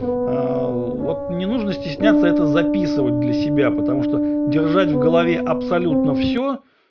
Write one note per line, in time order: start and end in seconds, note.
0.00 0.98 B3
0.99 1.97 C#4
2.00 4.92 D4
4.92 5.88 B3
5.88 6.38 C4